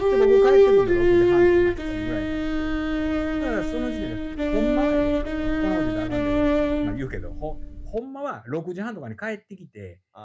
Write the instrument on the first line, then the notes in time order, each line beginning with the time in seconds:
viola
0.00 G4
0.87 F4
1.77 D#4
4.37 D4
5.24 D#4
6.09 D4